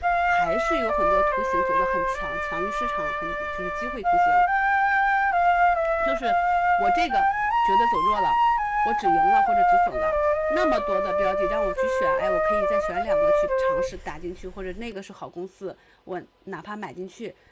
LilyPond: \new Staff \with { instrumentName = "flute" } { \time 4/4 \tempo 4 = 138 f''4 e''4 d''4 c''4~ | c''4 d''2.~ | d''4~ d''16 f''4 g''4.~ g''16~ | g''16 f''4 e''4 f''4.~ f''16~ |
f''16 g''8 gis''8 ais''4 c'''8 ais''4 gis''16~ | gis''8. g''4 f''4 dis''8 d''8 dis''16~ | dis''8. d''2~ d''16 c''4 | dis''4 d''8 dis''16 f''16 d''4 c''4 | }